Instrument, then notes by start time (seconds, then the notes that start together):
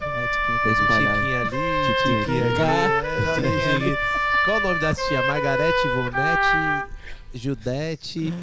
oboe
0.00 D5
1.52 C5
2.28 A#4
2.67 A4
3.03 B4
3.43 C5
3.79 D5
4.97 C5
5.34 B4
6.13 G4